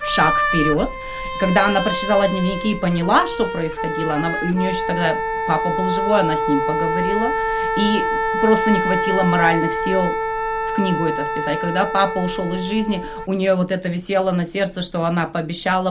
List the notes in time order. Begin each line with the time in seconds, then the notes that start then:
0.00 D5
0.77 C5
3.01 A#4
3.76 A4
4.14 G#4
4.55 A4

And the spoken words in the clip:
шаг вперед. когда она прочитала дневники и поняла, что происходило, она, у нее еще тогда папа был живой, она с ним поговорила, и просто не хватило моральных сил в книгу это вписать. Когда папа ушел из жизни, у нее вот это висело на сердце, что она пообещала